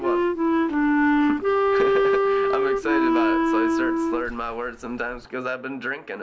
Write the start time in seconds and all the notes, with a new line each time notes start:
0.00 F4
0.35 E4
0.69 D4
1.41 G4
2.82 E4